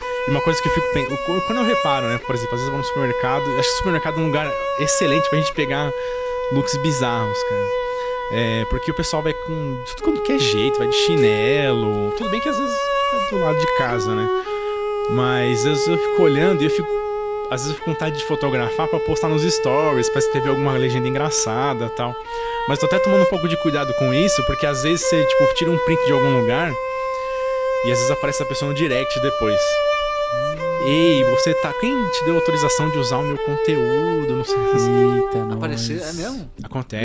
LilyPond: \new Staff \with { instrumentName = "violin" } { \time 4/4 \tempo 4 = 54 b'4 cis''4 b'2 | cis''4 b'2.~ | b'4 gis'2 cis''4 | b'8 fis'8 gis'2. |
a'1 | ais'8 c''8 d''4. c''8 b'4 | c''2 d''4. c''8~ | c''8 b'4. a'4 g'4 | }